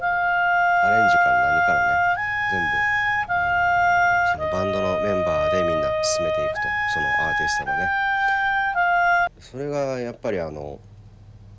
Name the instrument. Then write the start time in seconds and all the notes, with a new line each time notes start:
clarinet
0.00 F5
2.15 G#5
3.27 F5
4.37 D#5
6.54 G#5
7.65 G5
8.74 F5